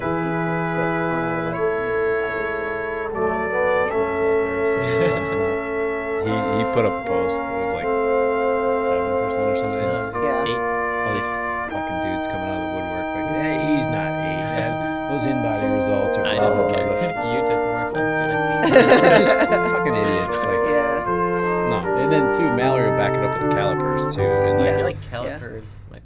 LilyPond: <<
  \new Staff \with { instrumentName = "trumpet" } { \time 4/4 \tempo 4 = 77 b'2 cis''2 | d''4 e''2. | f''1~ | f''4 d''2 g''4~ |
g''1~ | g''4 f''2 g''4 | f''4. dis''8 d''4 c''4 | ais'4 a'2 g'4 | }
  \new Staff \with { instrumentName = "horn" } { \time 4/4 gis'2 a'2~ | a'1~ | a'4 ais'4 c''2~ | c''4 ais'2.~ |
ais'1 | c''2 ais'2 | c''4 a'4 ais'4 a'4 | g'2 fis'4 d'4 | }
  \new Staff \with { instrumentName = "trombone" } { \time 4/4 e'1 | a8 b8 cis'2. | c'4 cis'4 c'2~ | c'4 f'2 dis'4~ |
dis'1~ | dis'2 d'4 dis'8 d'8 | c'4 f'2~ f'8 dis'8 | d'4 dis'4 d'8 c'8 b4 | }
  \new Staff \with { instrumentName = "tuba" } { \time 4/4 e2 a4 gis4 | fis4 a2.~ | a4 ais4 a2~ | a4 ais2 dis'4~ |
dis'4 dis2 dis'8 d'8 | c'8 ais8 gis4 ais4 dis4 | a4 f4 ais4 f4 | g4 c4 d4 g,4 | }
>>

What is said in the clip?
was eight point six on our like new InBody scale. All the fucking trolls out there will say that that's not. He Yeah. he put up a post of like seven percent or something. no, it was Yeah. eight all six. Fucking dudes coming out of the woodwork like, hey, he's not eight. That- those InBody results are I blah blah don't blah care. blah. you took more offense to it, I think. Just fucking idiots. Like Yeah, no, and then too, Mallory will back it up with the calipers too, and like I feel like Yeah. calipers might